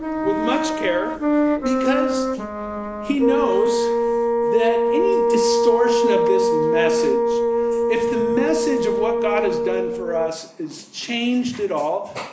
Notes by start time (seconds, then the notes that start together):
0.00 D#4
1.19 D4
1.60 C4
2.37 G#3
3.19 A#3